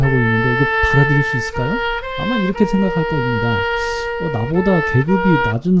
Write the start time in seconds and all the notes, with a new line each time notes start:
0.02 A4
1.52 A#4
2.01 C5
2.53 A#4
4.54 A4
5.07 A#4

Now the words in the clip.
하고 있는데 이거 받아들일 수 있을까요? 아마 이렇게 생각할 겁니다. 어, 나보다 계급이 낮은